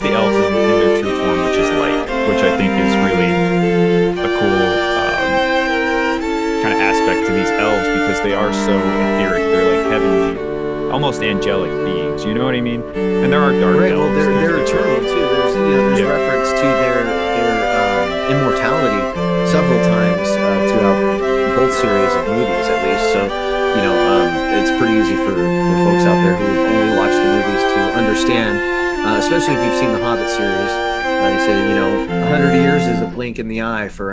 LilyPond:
<<
  \new Staff \with { instrumentName = "violin" } { \time 4/4 \tempo 4 = 58 d''4 dis''4 f''2 | g''2 a''4 f''4 | e''2 d''2~ | d''2.~ d''8 e''8~ |
e''8 f''4 e''4 d''4.~ | d''8 e''4 f''4 g''4.~ | g''8 a''4 g''2 a''8~ | a''4 g''2 f''4 | }
  \new Staff \with { instrumentName = "violin" } { \time 4/4 ais'8 a'8 g'4 c''8 ais'4 a'8 | d''4 c''8 ais'8 a'2 | ais'4 a'8 g'8 fis'2~ | fis'8 a'4 b'8 c''8 d''8 b'8 c''8~ |
c''8 d''4. c''4. b'8~ | b'8 c''2 d''4 c''8~ | c''1 | d''2 c''8 ais'8 a'4 | }
  \new Staff \with { instrumentName = "viola" } { \time 4/4 g'8 f'8 dis'8 d'8 c'4 f'4~ | f'4 e'2~ e'8 d'8~ | d'4 cis'4 a2~ | a8 d'4 g'2~ g'8~ |
g'8 a'8 g'4. a'4 g'8~ | g'4. a'4 g'8 f'8 e'8~ | e'8 f'4 e'8 f'8 g'8 e'8 f'8~ | f'2 e'4 c'4 | }
  \new Staff \with { instrumentName = "cello" } { \time 4/4 g4 c'8 ais8 a8 g8 f4 | ais4 c'4 cis'4 d'4 | g4 a4 d2~ | d8 fis4 g8 a8 b8 g8 c'8~ |
c'4 b8 c'4 f4 g8~ | g8 c'8 b8 a4 b4 c'8~ | c'8 f4 c'8 d'8 e'8 c'8 f'8 | d'8 c'8 ais4 c'4 f4 | }
>>